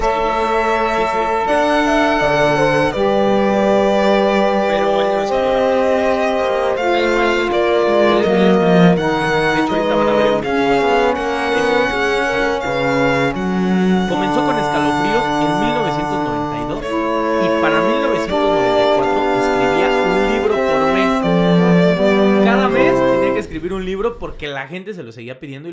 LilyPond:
<<
  \new Staff \with { instrumentName = "violin" } { \time 4/4 \tempo 4 = 82 e''2 fis''2 | d''2.~ d''16 dis''8.~ | dis''4~ dis''16 f''4 d''4 dis''8.~ | dis''16 fis''4 dis''4 f''4 fis''8.~ |
fis''4~ fis''16 f''4 fis''4.~ fis''16~ | fis''2. cis''4~ | cis''4 d''4 f''2 | e''4 d''2 c''4 | }
  \new Staff \with { instrumentName = "horn" } { \time 4/4 cis''2 d''8 e''8 d''8 c''8 | b'2.~ b'16 c''8.~ | c''2~ c''16 ais'4.~ ais'16~ | ais'4~ ais'16 b'4 gis'4 ais'8.~ |
ais'16 gis'8 ais'8 b'4 a'4.~ a'16~ | a'1~ | a'4 g'2.~ | g'4 a'4 g'2 | }
  \new Staff \with { instrumentName = "saxophone" } { \time 4/4 a'1 | g'1~ | g'4~ g'16 f'2 ais8.~ | ais16 dis'2 cis'4.~ cis'16~ |
cis'2.~ cis'16 d'8.~ | d'2. e'4~ | e'4 d'2. | c'4. b16 a16 b4 e'4 | }
  \new Staff \with { instrumentName = "cello" } { \time 4/4 a2 d'4 d4 | g2.~ g16 c'8.~ | c'8. ais8 a4 ais8 gis8 fis8 f16~ | f16 dis4 gis4 cis'8 b8 ais8 b16~ |
b16 cis'4 cis4 fis4 d8.~ | d2. a4~ | a4 ais4 b2 | c'4 f4 g4 c4 | }
>>